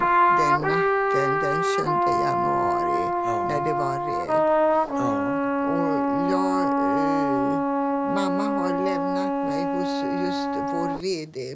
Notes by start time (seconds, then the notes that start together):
0.00 F4
0.63 G4
1.85 F4
4.27 D#4
4.88 C#4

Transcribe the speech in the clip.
den natten den 7 januari Ja. när det var red. Ja. Och jag, eh, mamma har lämnat mig hos just vår VD,